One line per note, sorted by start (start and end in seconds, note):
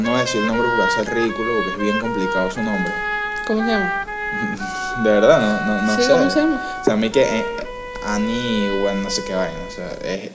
0.03 0.25 C#5
0.25 0.50 C5
0.52 1.03 A#4
1.05 1.28 G#4
1.28 1.78 C#5
1.78 2.03 C5
2.03 2.54 A#4
2.55 3.57 G#4
3.58 4.06 G4
4.06 4.56 G#4
4.58 7.11 F#4
7.11 7.62 A#4
7.64 10.16 B4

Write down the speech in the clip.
no voy a decir el nombre porque va a ser ridículo porque es bien complicado su nombre. ¿Cómo se llama? De verdad, no, no, no Sí, sé. ¿cómo se llama? O sea, a mí que eh, Annie, bueno, no sé qué vaina, o sea, es,